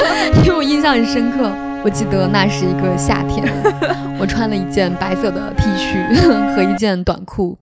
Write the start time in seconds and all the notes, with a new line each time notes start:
0.00 C4 D#4 G#4 D#5
0.64 C#4 F5
1.91 C#3
4.92 C#4
5.54 C4 D#4 G#5
6.15 C#4 F5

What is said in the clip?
因为我印象很深刻。我记得那是一个夏天，我穿了一件白色的 T 恤和一件短裤。